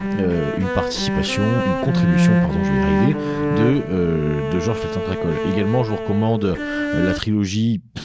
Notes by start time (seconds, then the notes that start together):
0.00 G3
0.33 A3
0.61 B3
0.97 G3
1.27 C4
1.86 F3
2.49 G3
3.12 D3
3.73 A3
6.56 D4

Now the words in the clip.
une participation, une contribution, pardon, je vais y arriver, de euh, de Georges Feltentracol. Également, je vous recommande euh, la trilogie,